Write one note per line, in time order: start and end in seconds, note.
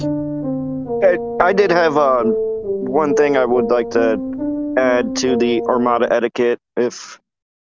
0.00 0.42 D4
0.42 0.85 C4
0.85 2.17 A#3
2.20 2.63 A3
2.63 3.05 G3
3.05 3.49 A3
3.53 3.94 A#3
3.94 4.38 C4
4.38 4.81 D4
4.81 5.25 C4
5.26 6.13 A#3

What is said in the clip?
I, I did have um, one thing I would like to add to the Armada etiquette, if